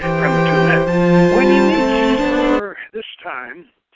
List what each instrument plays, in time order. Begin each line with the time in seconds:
0.00 cello E3, viola G4, violin C5 G5
0.86 cello F3, viola F4, violin A5
1.30 cello G3
1.74 cello A3, viola C4
2.17 cello B3, viola D4